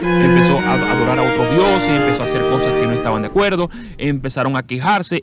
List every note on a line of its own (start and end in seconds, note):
0.00 0.56 F3
0.00 0.55 F4
0.00 0.57 B4
0.00 0.55 G#5
0.55 0.82 F#3
0.55 1.64 D#4
0.55 1.93 A#4
0.55 1.09 F#5
0.82 1.09 G#3
1.13 1.65 A#3
1.13 1.38 F5
1.38 1.65 D#5
1.64 2.19 A#2
1.64 2.19 D4
1.64 2.20 F5
1.93 2.20 G#4
2.19 3.28 D#3
2.19 3.28 A#3
2.19 3.32 G4
2.19 3.29 D#5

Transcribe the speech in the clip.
Empezó a adorar a otros dioses, empezó a hacer cosas que no estaban de acuerdo, empezaron a quejarse.